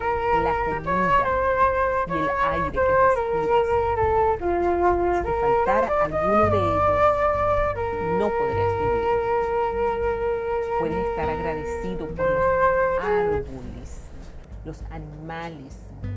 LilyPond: \new Staff \with { instrumentName = "flute" } { \time 4/4 \tempo 4 = 143 ais'2 cis''4 c''4~ | c''4 cis''4. c''4 ais'8~ | ais'4. a'4 f'4.~ | f'8 ais'4 c''8 d''8 dis''4 d''8~ |
d''2~ d''8 ais'4.~ | ais'1~ | ais'1~ | ais'4 c''2 gis'4 | }